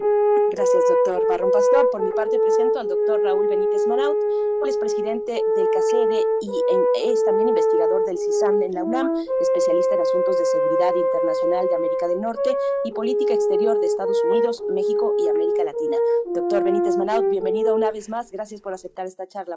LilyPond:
\new Staff \with { instrumentName = "horn" } { \time 4/4 \tempo 4 = 107 gis'4 b'4 a'8 b'4 a'16 gis'16 | a'4 gis'2.~ | gis'4. a'2 b'8~ | b'8 a'2 gis'4 e'8~ |
e'8 c''2.~ c''8~ | c''2 cis''4 gis'4~ | gis'4 ais'4 gis'2 | ais'4 f'4. g'8 a'4 | }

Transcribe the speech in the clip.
Gracias, doctor Barrón Pastor. Por mi parte, presento al doctor Raúl Benítez Manaut. Él es presidente del CACEDE y es también investigador del CISAN en la UNAM, especialista en asuntos de seguridad internacional de América del Norte y política exterior de Estados Unidos, México y América Latina. Doctor Benítez Manaut, bienvenido una vez más. Gracias por aceptar esta charla.